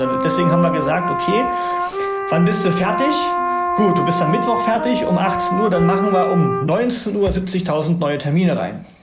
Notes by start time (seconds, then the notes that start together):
0.00 C4
0.96 F4
1.91 G4
2.84 F4
4.77 D#4
5.23 F4
5.72 G4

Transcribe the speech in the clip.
Und deswegen haben wir gesagt, okay, wann bist du fertig? Gut, du bist dann Mittwoch fertig um 18 Uhr, dann machen wir um 19 Uhr 70.000 neue Termine rein.